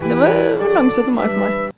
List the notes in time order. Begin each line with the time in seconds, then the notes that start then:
0.00 E3 E4 G4 B4
0.56 F#3 D4 A4 D5
1.14 G3 B4 E5